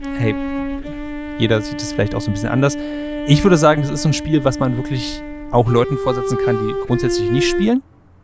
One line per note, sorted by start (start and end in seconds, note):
0.00 0.81 C#4
0.82 5.66 D4
5.66 6.87 G4
6.88 7.68 F4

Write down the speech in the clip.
hey, jeder sieht es vielleicht auch so ein bisschen anders. Ich würde sagen, das ist so ein Spiel, was man wirklich auch Leuten vorsetzen kann, die grundsätzlich nicht spielen.